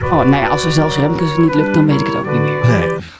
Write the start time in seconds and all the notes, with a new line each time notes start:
0.00 B3 F#4 B4 D5
0.77 F#3 A#4
1.16 C#5
1.33 E4
1.46 D4 B4
1.53 G3
1.87 E4 A#4 C#5
2.23 D3 F#4 B4 D5
2.64 E3 G4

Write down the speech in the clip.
Oh, nou ja, als er zelfs Remkes het niet lukt, dan weet ik het ook niet meer. Nee.